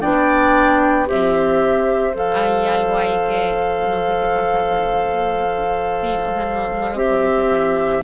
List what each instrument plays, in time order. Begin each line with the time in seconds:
0.00 bassoon B3, clarinet D4, oboe D5, flute G5
1.06 bassoon C4, clarinet G4, oboe C5, flute E5
2.14 bassoon F3, clarinet A4, flute F5
6.94 bassoon C4, clarinet G4, flute E5